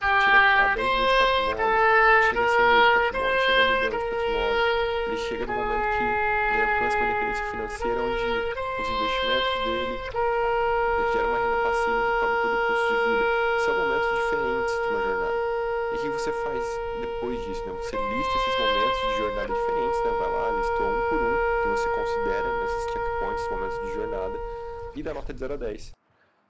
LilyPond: \new Staff \with { instrumentName = "oboe" } { \time 4/4 \tempo 4 = 77 g'4 c''4 a'4 ais'4 | c''4 ais'2 gis'4~ | gis'2 ais'4 c''4~ | c''4 ais'2.~ |
ais'1~ | ais'2. c''4~ | c''4 ais'2.~ | ais'1 | }